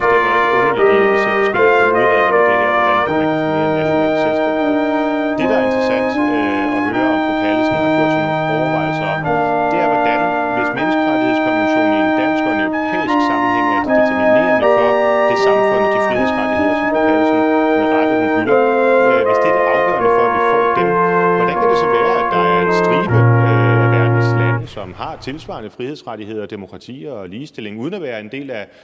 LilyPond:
<<
  \new Staff \with { instrumentName = "trumpet" } { \time 4/4 \tempo 4 = 78 d''4 dis''4 f''8 dis''8 d''4 | g''2. gis''4~ | gis''4 g''2. | f''2 g''2~ |
g''8 gis''8 ais''4 gis''4 ais''4~ | ais''4 gis''4 g''2 | f''4 dis''4 cis''4 c''4 | cis''4 c''4 ais'2 | }
  \new Staff \with { instrumentName = "horn" } { \time 4/4 ais'2 c''4 ais'4~ | ais'2. c''4 | ais'1~ | ais'1~ |
ais'2 dis''4 d''4 | dis''2 ais'2 | c''2 ais'4 a'4 | ais'4 a'4 f'2 | }
  \new Staff \with { instrumentName = "trombone" } { \time 4/4 f'4 g'4 f'2 | dis'1 | f'4 dis'2. | d'2 dis'2~ |
dis'4 f'4 dis'4 g'4~ | g'4 dis'2. | c'4 f'2.~ | f'4. dis'8 cis'2 | }
  \new Staff \with { instrumentName = "tuba" } { \time 4/4 ais4 g4 a4 ais4 | dis4 dis'4 d'4 c'4 | d'4 dis'4 dis2 | ais2 dis'2~ |
dis'4 d'4 c'4 ais4 | g4 c'8 d'8 dis'2 | a2 ais4 f4 | ais4 f4 ais,2 | }
>>